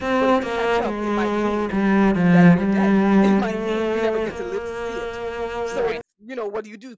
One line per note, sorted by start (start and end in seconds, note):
0.00 0.42 C4
0.42 0.83 A#3
0.83 1.69 G#3
1.72 2.15 G3
2.15 2.57 F3
2.57 3.42 G3
3.42 4.28 A3
4.30 6.01 A#3